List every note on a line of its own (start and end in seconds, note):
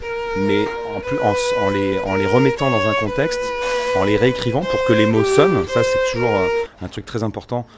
0.01 1.03 A#4
1.03 2.05 B4
2.05 2.56 A#4
2.57 3.05 C#5
3.05 4.59 B4
4.62 5.13 C5
5.14 5.65 G4
5.68 6.14 C5
6.14 6.65 A#4